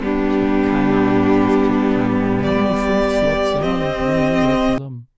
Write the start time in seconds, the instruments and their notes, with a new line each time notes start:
0.00 cello G3, viola B3, violin D4 G4
2.42 violin G4 D5
3.62 cello C4, viola C4, violin D#5